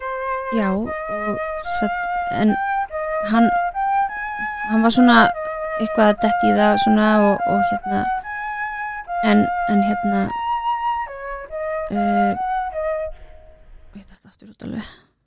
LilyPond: \new Staff \with { instrumentName = "flute" } { \time 4/4 \tempo 4 = 146 c''2 dis''2 | f''2 g''4 dis''4 | f''4 g''4 gis''2 | f''4 dis''2 f''4 |
g''4 gis''4 f''4 fis''4 | gis''2 f''2~ | f''4 ais''2 cis''4 | dis''4 f''4 fis''4 dis''4 | }